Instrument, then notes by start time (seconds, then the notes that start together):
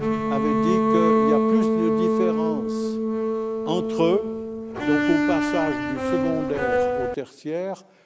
double bass
0.00 A3
4.79 D4
5.95 C4
6.56 B3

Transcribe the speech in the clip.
avait dit qu'il y a plus de différence entre eux, donc au passage du secondaire au tertiaire,